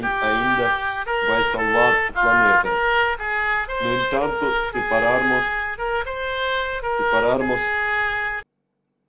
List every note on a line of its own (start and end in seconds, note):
0.02 1.06 G4
1.06 1.57 A#4
1.57 2.09 A4
2.14 2.64 F4
2.64 3.17 A#4
3.18 3.68 G#4
3.68 4.20 C5
4.21 4.72 A#4
4.72 5.78 G#4
5.78 6.04 A#4
6.05 6.82 C5
6.82 7.34 A#4
7.39 8.43 G#4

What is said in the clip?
ainda vai salvar o planeta. No entanto, separarmos separarmos